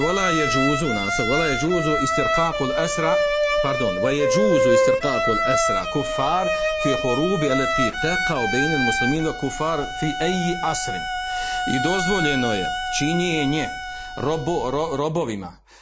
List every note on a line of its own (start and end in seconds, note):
0.00 0.83 E5
0.83 1.67 F5
1.69 2.51 E5
2.51 4.18 D5
4.18 5.00 C5
5.00 5.83 E5
5.83 7.49 D#5
7.49 7.91 E5
7.93 8.34 F#5
8.34 9.18 G5
9.18 15.01 F#5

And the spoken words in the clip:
wala je džuzu nasav, wala je džuzu istirqaqul asra pardon, va je džuzu istirqaqul asra kufar fi hurubi alati taqa'u bejna muslimin wa kufar fi ayi asrin. I dozvoljeno je činjenje robo, ro, robovima